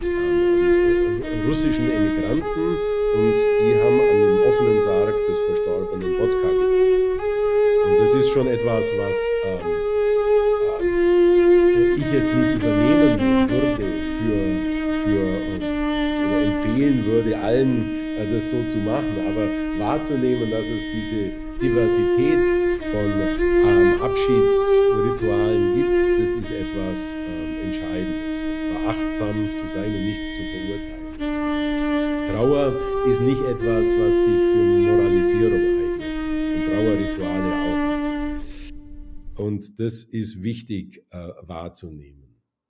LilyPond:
\new Staff \with { instrumentName = "viola" } { \time 4/4 \tempo 4 = 50 f'4 dis'4 gis'2~ | gis'4 fis'4 gis'4 ais'4 | gis'4 f'4 dis'8 d'8 c'16 d'16 dis'8~ | dis'4 d'4 dis'2~ |
dis'2 f'4 dis'8 f'8 | g'4 f'4 dis'2~ | dis'2 d'4 g'4 | f'2 dis'4 d'4 | }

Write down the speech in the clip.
ähm, ähm russischen Emigranten und die haben an dem offenen Sarg des Verstorbenen Wodka getrunken. Und das ist schon etwas, was ähm, ähm, äh, ich jetzt nicht übernehmen würde für, für äh, oder empfehlen würde, allen äh, das so zu machen, aber wahrzunehmen, dass es diese Diversität von ähm, Abschiedsritualen gibt, das ist etwas ähm, Entscheidendes. Und da achtsam zu sein und nichts zu verurteilen, das ist wichtig. Trauer ist nicht etwas, was sich für Moralisierung eignet und Trauerrituale auch nicht. Und das ist wichtig äh, wahrzunehmen.